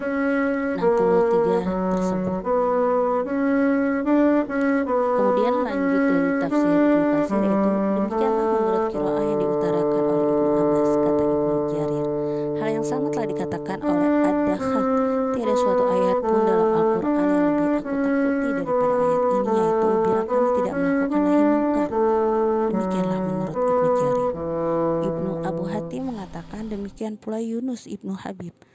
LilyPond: \new Staff \with { instrumentName = "bassoon" } { \time 4/4 \tempo 4 = 74 cis'4 ais4 fis4 b4 | cis'4 d'8 cis'8 b4 cis'4 | d'4 g4 a4 d4~ | d1~ |
d4 d'4 c'4 b4 | a4 d'4 cis'4 b4 | a4 b8 cis'8 d'4 a4 | fis4 b4 e2 | }